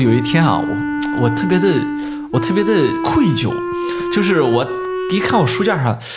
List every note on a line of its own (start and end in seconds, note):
0.00 2.30 D4
2.30 3.45 E4
3.46 4.62 F4
4.63 5.78 F#4